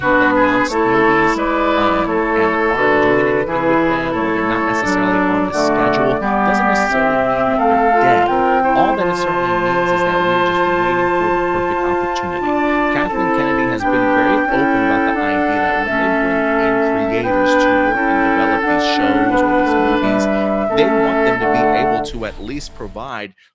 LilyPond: <<
  \new Staff \with { instrumentName = "flute" } { \time 4/4 \tempo 4 = 87 b'4 cis''4 d''4 cis''4 | b'2 cis''4 d''4~ | d''2 e''4 f''4 | g''4 a''2.~ |
a''1 | g''2 fis''4 e''4~ | e''4 g''2 fis''4~ | fis''4 e''2 fis''4 | }
  \new Staff \with { instrumentName = "oboe" } { \time 4/4 fis'8 gis'8 a'4 b'4 a'4~ | a'4 gis'4 a'2 | fis'4 g'2 a'4 | ais'8 c''2.~ c''8~ |
c''2 d''4 a'4 | g'4 a'2.~ | a'4 b'4 a'2 | b'2 a'2 | }
  \new Staff \with { instrumentName = "clarinet" } { \time 4/4 d'4 e'2. | fis'4 e'2 d'4 | a4 b4 c'4. f'8~ | f'8 e'8 f'2.~ |
f'2. e'4 | d'4 e'4 d'4 cis'4~ | cis'4 d'4 e'4 d'4~ | d'2 cis'4 a4 | }
  \new Staff \with { instrumentName = "bassoon" } { \time 4/4 b4 a4 gis4 a4 | d4 e4 a4 fis4 | d4 g4 c'4 a4 | c'4 f2.~ |
f4 f'4 d'4 c'4 | b4 cis'4 d'4 a4~ | a4 b4 cis'4 d'8 cis'8 | b8 a8 g4 a4 d4 | }
>>